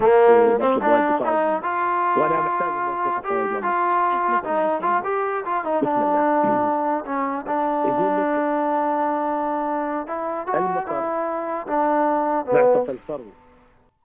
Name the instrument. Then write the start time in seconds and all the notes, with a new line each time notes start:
trombone
0.00 A#3
0.60 C4
0.81 D4
1.24 D#4
1.62 F4
3.24 G4
3.62 F4
4.44 D#4
4.82 F4
5.04 G4
5.45 F4
5.64 D#4
5.83 D4
7.05 C#4
7.46 D4
10.06 E4
10.46 F#4
10.86 E4
11.67 D4
12.45 B3